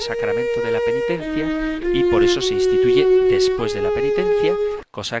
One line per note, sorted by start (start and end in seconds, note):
0.00 1.18 A#4
1.18 1.78 D#4
1.82 2.39 F4
2.39 3.58 F#4
3.58 4.78 G#4